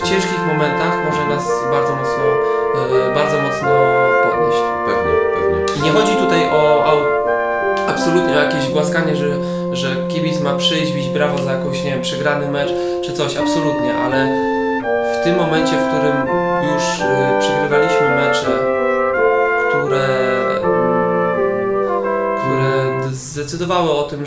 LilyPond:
<<
  \new Staff \with { instrumentName = "trumpet" } { \time 4/4 \tempo 4 = 83 c''2 d''2 | dis''4 f''4 d''2 | f''2 g''2 | a''1~ |
a''2~ a''8 ais''4 a''8~ | a''8 g''2 a''4 g''8~ | g''8 f''4 e''4 f''4 e''8~ | e''8 d''2 c''4. | }
  \new Staff \with { instrumentName = "horn" } { \time 4/4 a'2 ais'2~ | ais'4 c''4 ais'2 | a'4 d''2 c''4~ | c''1~ |
c''2~ c''8 d''4 a'8~ | a'8 d''4 c''2 b'8~ | b'8 c''8 d''8 c''4. b'8 c''8~ | c''2 b'4 g'4 | }
  \new Staff \with { instrumentName = "trombone" } { \time 4/4 f'1 | g'4 f'2 g'4 | f'2. e'4 | f'1~ |
f'1~ | f'4. e'4 f'8 e'8 d'8~ | d'8 a'4 g'4 f'4 g'8~ | g'8 a'4 g'8. f'16 e'4. | }
  \new Staff \with { instrumentName = "tuba" } { \time 4/4 f2 ais4 a4 | g4 a4 ais4 a8 g8 | d'8 c'8 ais8 a8 ais8 g8 c'4 | f1~ |
f4. f'4 d'4 c'8~ | c'8 ais4 c'4 f4 g8~ | g8 a8 b8 c'8 b8 a4 g8~ | g8 f4 g4. c4 | }
>>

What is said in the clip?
ciężkich momentach może Mhm. nas bardzo mocno, bardzo mocno podnieść. Pewnie, pewnie. I nie chodzi tutaj o, o absolutnie o jakieś głaskanie, że, że kibic ma przyjść, bić brawo za jakąś, nie wiem, przegrany mecz czy coś, absolutnie, ale w tym momencie, w którym już y, przegrywaliśmy mecze, które, mm, które zdecydowały o tym,